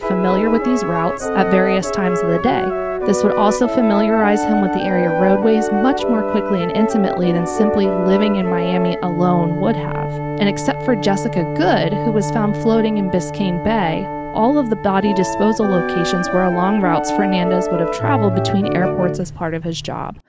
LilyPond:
<<
  \new Staff \with { instrumentName = "flute" } { \time 4/4 \tempo 4 = 100 e''2 fis''4 e''4 | fis''8 e''8 d''4 e''4 fis''4 | g''4 fis''4 e''2 | d''4 e''2 fis''4~ |
fis''1~ | fis''1~ | fis''4 a''4 g''2 | fis''4 e''2 d''4 | }
  \new Staff \with { instrumentName = "flute" } { \time 4/4 b'4 cis''4 dis''4 cis''4~ | cis''4 b'4 a'2 | b'4 fis'4 b'4 a'8 g'8 | fis'4 b'4 a'2~ |
a'1~ | a'1~ | a'2 d''4. a'8~ | a'4. b'8 a'8 g'8 fis'4 | }
  \new Staff \with { instrumentName = "horn" } { \time 4/4 gis'2 a'4 gis'4 | fis'2 e'4 d'4~ | d'2. cis'4 | d'2 cis'4 d'4~ |
d'1~ | d'1~ | d'4 e'4 fis'4 e'4 | d'2 cis'4 a4 | }
  \new Staff \with { instrumentName = "tuba" } { \time 4/4 e'8 dis'8 cis'4 c'4 cis'4 | fis4 b4 cis'4 d'4 | b4 a4 g4 a4 | b8 a8 g4 a4 d4~ |
d1~ | d1~ | d4 cis'4 b4 cis'4 | d'4 a4 a,4 d4 | }
>>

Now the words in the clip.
familiar with these routes at various times of the day. This would also familiarize him with the area roadways much more quickly and intimately than simply living in Miami alone would have. And except for Jessica Good, who was found floating in Biscayne Bay, all of the body disposal locations were along routes Fernandez would have traveled between airports as part of his job.